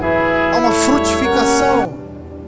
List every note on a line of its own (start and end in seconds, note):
0.00 0.62 E3
0.00 1.25 E4
0.00 0.62 G#4
0.00 1.23 E5
0.62 1.22 A3
0.62 1.85 C#5
1.22 1.84 A#3
1.22 1.85 C#4
1.22 1.85 F#5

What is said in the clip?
há uma frutificação,